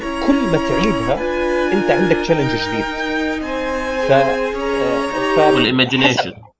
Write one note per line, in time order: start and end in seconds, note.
0.00 1.16 C#4
0.00 1.15 E4
0.00 1.14 C#5
0.00 1.13 A#5
1.15 2.27 D4
1.15 2.27 F4
1.15 1.70 B4
1.15 2.27 G#5
1.70 3.40 A#4
2.27 3.97 D#4
2.27 3.40 D#4
2.27 3.40 G5
3.40 4.53 C4
3.40 4.54 C5
3.40 4.55 G#5
3.98 5.12 G#4
4.53 5.09 C#4
4.53 5.66 C#5
4.59 5.66 A#5
5.11 5.66 D#4
5.11 5.66 G4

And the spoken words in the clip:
كل ما تعيدها أنت عندك challenge جديد. ف ف وال imagination